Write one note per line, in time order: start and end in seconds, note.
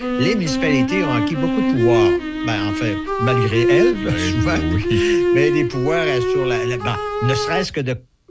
0.00 0.42 B3
0.45 0.88 C4
0.88 1.32 D4
1.33 1.76 C4
1.76 2.19 F4
2.19 3.06 D#4
3.06 3.49 G4
3.53 3.94 F4
3.94 4.81 D#4
4.82 5.70 F4
5.71 6.80 F#4
6.80 7.64 G#4